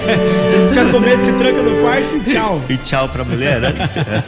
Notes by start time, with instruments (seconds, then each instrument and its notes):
0.00 cello F#3, viola A3, violin A4 D5
0.72 cello G3, viola B3, violin G4 B4
1.13 viola C4
1.45 cello D3, viola D4, violin A4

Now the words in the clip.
Ele fica com medo, se tranca no quarto e tchau. E tchau pra mulher, né?